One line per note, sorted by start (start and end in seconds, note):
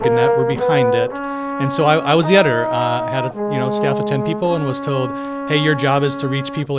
0.00 0.55 A#3
0.58 1.10 B3
1.10 2.21 C#4
2.23 3.33 D#4
3.33 4.44 G#3
4.48 6.66 C#4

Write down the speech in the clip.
Gannett were behind it. And so I, I was the editor. Uh, I had a you know staff of 10 people and was told, hey, your job is to reach people